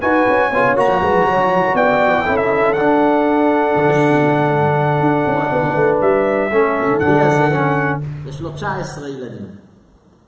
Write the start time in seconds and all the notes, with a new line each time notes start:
0.00 D#4 F#4 B4 G#5
0.28 C#4
0.49 B3 F4 C#5
0.75 A#3 F#4 A#5
1.01 G#3 B4
1.25 F#3 C#5
1.73 B3 D5 G5
2.23 C#4 E4 A4
2.36 E5
2.72 D4 F#5
3.75 D3
5.00 D4
5.26 C#4
5.51 B3 B4
5.75 A3
6.01 G3 E5
6.51 A3 C#4 A4
6.99 D3 D4 F#5
7.51 C#4